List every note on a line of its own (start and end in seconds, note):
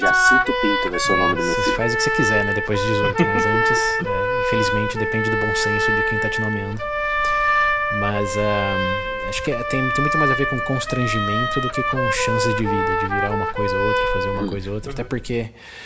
0.01 0.44 F#4
0.44 0.90 B4
0.92 1.35 C#5
1.35 1.79 B4
1.79 2.69 A4
2.72 3.14 B4
3.14 4.04 A4
4.04 4.94 B4
4.94 6.75 A4
6.78 8.13 D5
8.13 9.48 C5
9.50 10.85 D5
10.85 11.73 D#5
11.73 11.95 D5
11.95 12.16 C5
12.16 12.61 B4
12.64 13.09 A4
13.09 13.29 G4
13.29 13.51 A4
13.55 14.45 B4